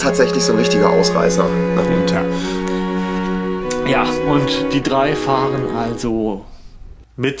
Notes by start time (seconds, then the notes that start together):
0.00 F3 G#3 G#4 C#5
1.21 C#4 B4
2.39 F#3 F#4 A#4
3.61 D#3 B3 B4
4.20 C#4
4.83 B2 D#4 G#4